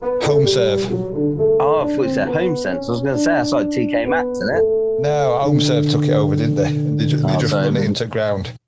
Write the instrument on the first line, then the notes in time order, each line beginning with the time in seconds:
tuba
0.01 B3
0.25 A3
0.44 G3
0.91 F#3
1.14 D3
1.38 A3
1.80 D4
2.02 C4
2.26 B3
2.69 C#4
3.13 D4
4.05 B3
4.53 A3
5.42 D3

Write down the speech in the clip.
Home Serve. Oh, I thought you said Home Sense. I was going to say I saw TK Maxx in it. No, Home HomeServe took it over, didn't they? And they, ju- they Oh, just so- run it into ground.